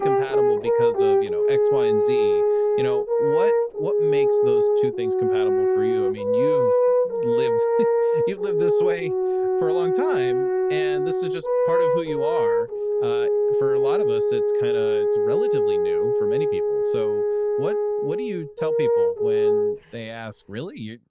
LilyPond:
\new Staff \with { instrumentName = "horn" } { \time 4/4 \tempo 4 = 97 g'8 gis'8 ais'8 g'8 gis'2~ | gis'4 ais'4 gis'2 | fis'2 b'4. ais'8~ | ais'4. gis'4 fis'4.~ |
fis'2~ fis'8 b'4 ais'8~ | ais'8 gis'2.~ gis'8~ | gis'1~ | gis'2 ais'4 gis'4 | }